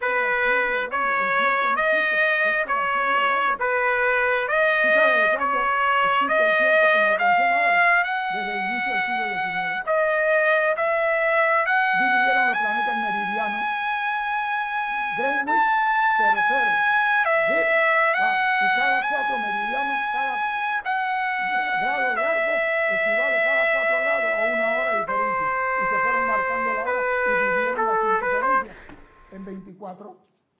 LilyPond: \new Staff \with { instrumentName = "trumpet" } { \time 4/4 \tempo 4 = 67 b'4 cis''4 dis''4 cis''4 | b'4 dis''4 cis''4 dis''4 | f''4 fis''2 dis''4 | e''4 fis''4 gis''2~ |
gis''4~ gis''16 a''4 gis''4 e''8.~ | e''16 fis''4 gis''2 fis''8.~ | fis''8. e''2.~ e''16 | c''2 b'4 a'8 b'16 c''16 | }